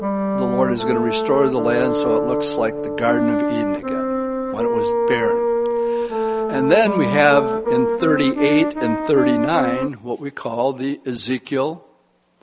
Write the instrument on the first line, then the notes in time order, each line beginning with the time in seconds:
bassoon
0.00 G3
0.77 A3
1.54 D3
3.04 D4
3.82 C4
4.57 A#3
6.08 A3
6.83 G3
7.22 A3
7.64 A#3
7.98 C4
8.34 D4
8.74 D#4
9.13 D4
9.51 C4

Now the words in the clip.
the Lord is going to restore the land so it looks like the Garden of Eden again, when it was barren. And then we have in 38 and 39 what we call the Ezekiel